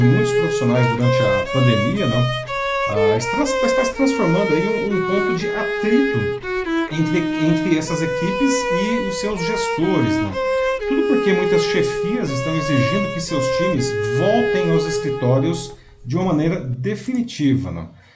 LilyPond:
\new Staff \with { instrumentName = "violin" } { \time 4/4 \tempo 4 = 122 gis'4. ais'8 c''4 cis''4 | dis''4 cis''4 a'8 ais'8 c''4 | ais'2 fis'4 gis'4~ | gis'4 fis'8 e'8 dis'2 |
b'2. ais'4 | dis'4 c''4 gis'2~ | gis'4 cis''2 c''4 | gis'1 | }